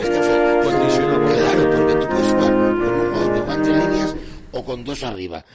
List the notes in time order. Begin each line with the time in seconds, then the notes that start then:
0.00 A#3 D4 F4 A#4
0.68 C3 D#4 G#4
1.02 D3 A#3
1.37 D#3 D#4 G4
2.06 G#2 C4 F4
2.76 A#2 A#3 D4
3.11 G#3
3.45 D#3 G3 D#4